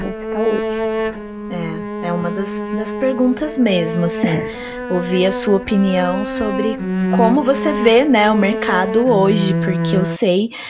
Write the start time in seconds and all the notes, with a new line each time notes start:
0.00 A3
1.14 G#3
3.41 A3
4.53 B3
5.67 C4
6.78 F#3
7.35 G#3
7.92 A3
9.06 E3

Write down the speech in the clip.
gente está hoje. É, é uma das das perguntas mesmo, assim, ouvir a sua opinião sobre como você vê, né, o mercado hoje, porque eu sei